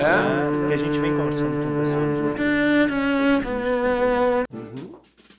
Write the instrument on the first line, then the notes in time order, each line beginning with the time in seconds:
cello
0.00 D3
2.37 D4
2.89 C#4
3.43 B3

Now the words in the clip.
É, dança É, porque a gente vem conversando com pessoas de outros, outros nichos também, né? Uhum.